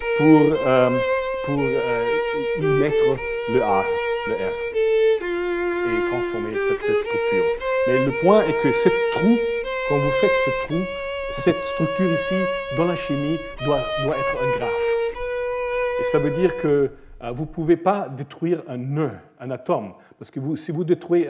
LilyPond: \new Staff \with { instrumentName = "violin" } { \time 4/4 \tempo 4 = 115 ais'4 c''2 ais'4~ | ais'4 g'8 a'8 ais'2~ | ais'4 a'4 f'2~ | f'8 g'8 gis'8 ais'4 c''4 ais'8~ |
ais'2~ ais'8 c''4.~ | c''8 cis''2.~ cis''8~ | cis''2 dis''4 cis''8 b'8 | ais'4 b'2. | }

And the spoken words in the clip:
pour, euh, pour y mettre le R, le R, et transformer cette, cette, structure. Mais le point est que ce trou, quand vous faites ce trou, cette structure ici, dans la chimie, doit, doit être un graphe. Et ça veut dire que euh, vous ne pouvez pas détruire un nœud, un atome, parce que si vous détruisez